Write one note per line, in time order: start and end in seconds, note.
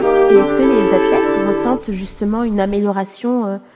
0.00 0.30 D#3
0.00 0.31 A#3
0.00 0.59 G4
0.00 1.79 G4
0.31 0.62 D3
0.31 0.46 C4
0.46 0.60 D4
0.60 1.20 C#3
0.60 1.78 E4
0.60 1.78 A4
1.20 1.79 D3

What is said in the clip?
Et est-ce que les athlètes ressentent justement une amélioration euh,